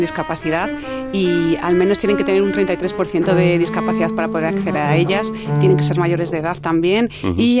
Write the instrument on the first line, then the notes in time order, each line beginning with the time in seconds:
double bass
0.00 D#4
0.41 E4
0.62 D4
0.82 C4
1.24 D4
1.65 E4
2.03 C#4
2.43 D4
2.82 G#3
3.25 E3
3.64 A3
4.46 G3
4.67 F#3
4.85 D3
5.09 A3
5.46 D3